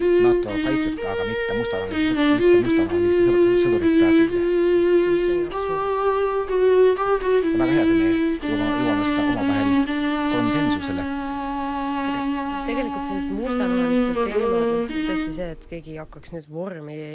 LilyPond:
\new Staff \with { instrumentName = "viola" } { \time 4/4 \tempo 4 = 125 f'4 dis'4 ais'2 | dis'8 d'8 f'8 e'8 f'2 | e'4 f'2~ f'8 g'8~ | g'4. fis'4 g'8 fis'8 e'8~ |
e'4. d'2 cis'8~ | cis'8 d'2 cis'4.~ | cis'1 | b4. ais16 gis16 ais4 dis'4 | }